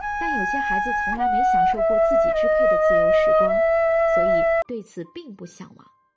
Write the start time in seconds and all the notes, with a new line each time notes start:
0.00 G#5
1.16 F#5
1.76 E5
2.33 D#5
3.47 E5